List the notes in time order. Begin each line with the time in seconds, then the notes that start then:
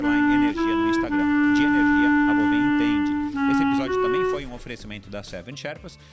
0.00 D4
0.53 E4
1.07 D4
3.32 C#4
3.84 F#4